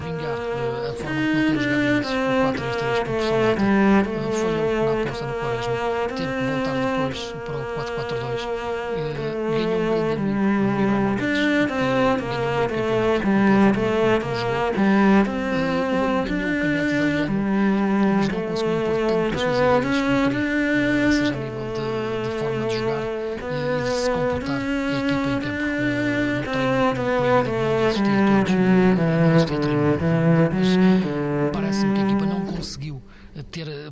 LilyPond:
\new Staff \with { instrumentName = "cello" } { \time 4/4 \tempo 4 = 59 ais4 dis'8 d'8 c'8 ais8 a8 g8 | a4 ais4 c'4 ais4~ | ais4 a4 g4 d'8 c'8 | ais8 a8 g8 a8 ais8 g8 c'4 |
d'4 g4 a4 b8 cis'8 | d'4 a2 b4 | cis'4 d'4 c'8 b8 a8 g8 | fis8 e8 d8 e8 fis8 d8 g4 | }